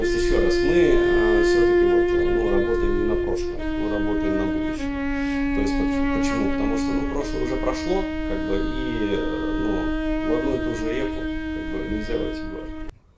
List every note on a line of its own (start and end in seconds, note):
0.00 3.57 F4
3.57 4.77 D#4
4.77 7.17 C#4
7.18 12.88 D#4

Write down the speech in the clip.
есть, еще раз, мы э, все-таки вот, э, ну, работаем не на прошлое, мы работаем на будущее. То есть, почему? Потому что, ну, прошлое уже прошло, как бы, и, э, ну, в одну и ту же реку, как бы, нельзя войти дважды.